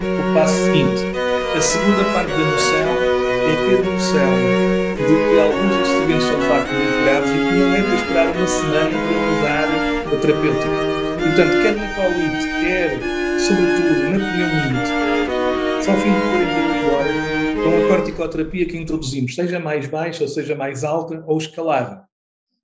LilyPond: <<
  \new Staff \with { instrumentName = "violin" } { \time 4/4 \tempo 4 = 106 cis''2 dis''4 e''4 | fis''4 dis''4.~ dis''16 cis''4~ cis''16~ | cis''8. b'4 cis''4 dis''8 e''8 fis''16~ | fis''8. f''2 dis''4 f''16~ |
f''4.~ f''16 dis''2 f''16~ | f''8. g''2~ g''16 gis''4~ | gis''4 fis''4 f''4 dis''4 | f''2 g''4 c''4 | }
  \new Staff \with { instrumentName = "violin" } { \time 4/4 ais'2 b'2 | cis''4 b'4.~ b'16 ais'4~ ais'16~ | ais'8. gis'4 fis'2 gis'16~ | gis'2~ gis'8. fis'4 b'16~ |
b'8. ais'2.~ ais'16~ | ais'1~ | ais'2~ ais'8 gis'8 fis'4 | b'4 ais'2 gis'4 | }
  \new Staff \with { instrumentName = "viola" } { \time 4/4 fis'2. gis'4 | fis'1~ | fis'8. dis'4 cis'4 b8 cis'8 dis'16~ | dis'8. cis'4 b8 cis'8 dis'4~ dis'16~ |
dis'8. d'4 g'2 f'16~ | f'8. dis'2~ dis'16 f'4~ | f'4 dis'4 d'4 dis'4~ | dis'4 d'4 dis'2 | }
  \new Staff \with { instrumentName = "cello" } { \time 4/4 fis2 b8 ais8 gis4 | ais4 b8. b,4 fis4~ fis16~ | fis8. gis4 ais4 b4 c'16~ | c'8. cis'4 gis8 ais8 b8 ais8 gis16~ |
gis8. ais4 dis2 d'16~ | d'8. dis'2~ dis'16 d'4~ | d'4 dis'4 ais4 b8 ais8 | gis4 ais4 dis4 gis4 | }
>>